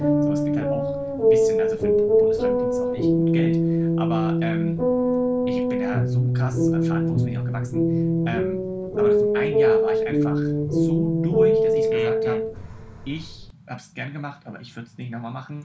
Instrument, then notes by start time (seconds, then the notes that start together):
tuba
0.00 D4
0.60 C#4
1.19 A3
1.81 G#3
2.08 A3
2.38 B3
2.99 E3
4.78 B3
5.93 B2
6.56 E3
7.14 B2
7.72 E3
8.32 F#3
8.94 G#3
9.52 A3
10.09 D3
10.72 E3
11.31 A3